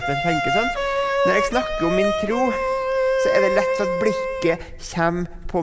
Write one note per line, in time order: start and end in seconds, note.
0.00 0.75 F5
0.75 1.51 C#5
1.51 2.27 D#5
2.30 4.57 C5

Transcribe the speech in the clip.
at jeg tenker sånn. Når jeg snakker om min tro, så er det lett for at blikket kommer på